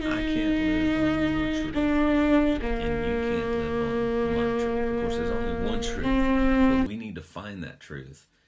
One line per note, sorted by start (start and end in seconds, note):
0.00 1.71 D#4
1.74 2.59 D4
2.61 6.02 A#3
6.02 6.86 C4